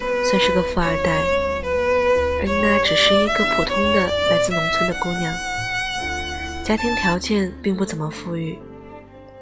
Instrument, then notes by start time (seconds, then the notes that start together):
violin
0.00 B4
0.82 C#5
1.63 B4
2.46 C#5
2.85 D5
3.26 E5
3.68 C#5
4.07 D5
4.50 E5
4.91 F#5
6.77 A5